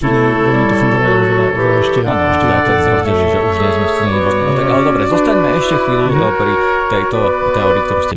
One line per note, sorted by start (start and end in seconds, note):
0.01 0.51 A3
0.01 1.01 E4
0.01 2.05 A4
0.01 2.03 C#5
0.51 1.00 G3
1.00 1.51 F#3
1.00 1.52 F#4
1.54 2.03 E3
1.54 2.05 G4
2.03 3.04 D3
2.03 3.55 A4
2.03 3.04 D5
2.03 3.04 F#5
3.04 4.07 A3
3.04 5.07 C#5
3.04 4.06 E5
3.55 4.06 G#4
4.06 4.57 B3
4.06 8.12 F#4
4.06 6.10 D5
4.57 5.08 C#4
5.08 5.59 D4
5.08 6.12 B4
5.59 6.10 E4
6.10 7.12 F#4
6.10 7.13 A#4
6.10 7.11 C#5
7.11 8.12 B3
7.11 8.12 B4
7.11 8.12 D5